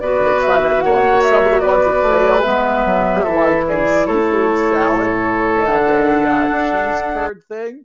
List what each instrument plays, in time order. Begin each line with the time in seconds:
0.00 bassoon B3, clarinet F#4, oboe B4, flute D5
0.41 flute E5
0.80 bassoon A#3, oboe C#5, flute F#5
1.22 flute E5
1.59 bassoon B3, oboe B4, flute D5
2.01 bassoon A3
2.41 bassoon G#3, clarinet B3, flute E5
2.85 bassoon F#3
3.23 bassoon E3, clarinet E4, oboe A4
3.67 oboe G#4, flute D5
4.06 bassoon A3, oboe A4, flute C#5
4.87 bassoon A2
5.66 bassoon D3, clarinet D4, flute F#5
6.51 bassoon D4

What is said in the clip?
and they try that new one. But some of the ones that failed were like a seafood salad and a uh, cheese curd thing.